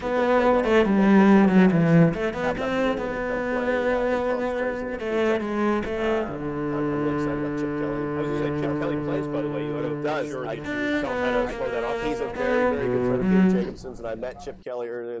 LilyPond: \new Staff \with { instrumentName = "cello" } { \time 4/4 \tempo 4 = 141 b4. a8 g4. fis8 | e4 a8 b8 c'4 b4~ | b2.~ b8. a16~ | a8. gis4 a4 d4~ d16~ |
d1~ | d1~ | d4 d'4 b4 ais4~ | ais4 b4 b,4 fis4 | }